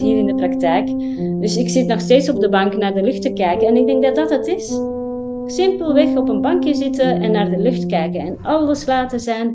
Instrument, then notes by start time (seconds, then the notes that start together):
tuba
0.00 C4
1.17 F3
2.33 G3
3.52 A3
4.67 B3
5.87 C4
7.02 F3